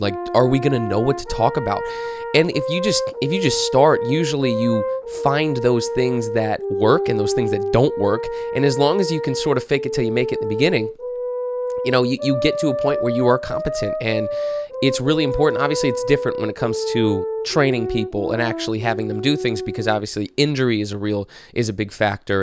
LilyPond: \new Staff \with { instrumentName = "horn" } { \time 4/4 \tempo 4 = 96 f'2 ais'2 | c''4 ais'2 c''4 | ais'2~ ais'8 g'4.~ | g'8 ais'2. a'8~ |
a'4. b'2 d''8~ | d''4. dis''4 d''4 c''8 | b'2~ b'8 a'4. | fis'4 e'4 fis'2 | }